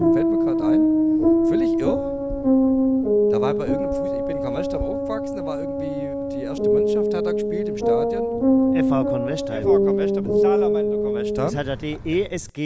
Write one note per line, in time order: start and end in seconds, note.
0.00 0.59 E4
0.59 1.20 D#4
1.22 1.83 E4
1.84 2.43 C#4
2.43 3.04 C4
3.04 3.65 G#3
3.67 6.58 C#4
6.58 7.80 G#3
7.81 8.40 A#3
8.40 9.01 C4
9.01 9.62 C#4
9.63 10.24 G3
10.27 11.50 G#3